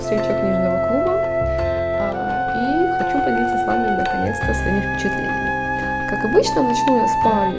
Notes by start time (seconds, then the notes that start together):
0.00 E5
2.12 F#5
4.25 G#5
6.44 A5